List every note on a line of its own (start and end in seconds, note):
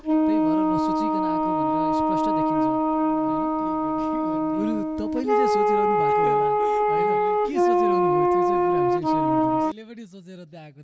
0.00 5.24 D#4
5.24 7.49 G#4
7.50 9.00 F4
9.00 9.72 D#4